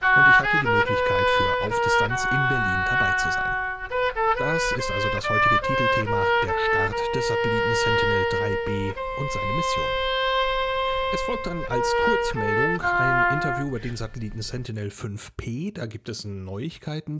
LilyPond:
\new Staff \with { instrumentName = "oboe" } { \time 4/4 \tempo 4 = 141 fis'4 gis'8 ais'8 b'2 | ais'4 fis'2.~ | fis'4~ fis'16 b'8 a'8 b'4 c''8.~ | c''16 d''4 c''4 ais'4 a'8.~ |
a'16 ais'2.~ ais'8.~ | ais'4 c''2.~ | c''2.~ c''8 ais'8~ | ais'4 a'4 f'2 | }